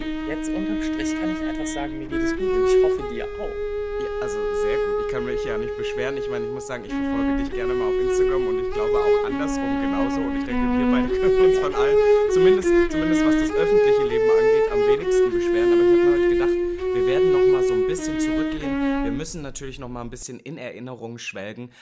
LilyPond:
\new Staff \with { instrumentName = "viola" } { \time 4/4 \tempo 4 = 100 dis'2.~ dis'8 e'8 | fis'4 gis'2.~ | gis'2.~ gis'8 cis'8~ | cis'8 fis'2 gis'4 cis'8~ |
cis'4. b4 fis'4 gis'8~ | gis'8 fis'8 f'8 dis'4 gis'4 a'8~ | a'8 gis'8 fis'8 f'2~ f'8 | fis'2 dis'4 cis'4 | }